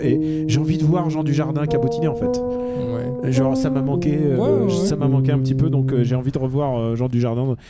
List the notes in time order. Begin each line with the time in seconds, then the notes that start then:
0.00 D#3
1.67 A#3
2.20 B3
3.34 C4
3.92 F3
4.44 G3
4.98 C3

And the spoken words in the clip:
Et j'ai envie de voir Jean Dujardin cabotiner en fait. Ouais. Genre ça m'a manqué, euh, Ouais, ouais, ouais. ça m'a manqué un petit peu. Donc euh, j'ai envie de revoir euh, Jean Dujardin.